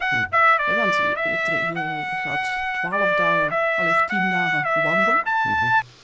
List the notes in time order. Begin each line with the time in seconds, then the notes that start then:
0.00 F#5
0.32 E5
0.58 D5
1.15 E5
1.75 F#5
2.91 D5
3.50 E5
4.09 F#5
4.64 E5
5.25 A5